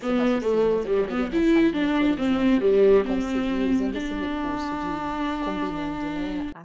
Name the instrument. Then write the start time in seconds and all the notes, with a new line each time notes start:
viola
0.02 B3
0.42 A3
0.87 G3
1.09 B3
1.32 E4
1.73 D4
2.17 C4
2.60 G3
3.05 C4
3.94 D4